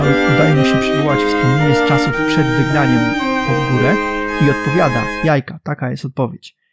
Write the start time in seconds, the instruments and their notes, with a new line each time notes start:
0.00 tuba B3, viola D4, trumpet G4, violin F5
0.53 viola C4, tuba C4, violin D#5
0.81 viola D#4
1.07 tuba G#3, trumpet C5, violin F5
1.58 tuba A#3, viola D4, trumpet A#4
2.12 tuba D#3, viola D#4, violin G5
2.69 tuba D#4
2.94 tuba D4
3.18 tuba C4, trumpet C5
3.46 tuba A#3
3.73 tuba G#3
4.28 violin G#5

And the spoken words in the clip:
udaje, mu się przywołać wspomnienie z czasów przed wygnaniem pod górę i odpowiada: Jajka, taka jest odpowiedź.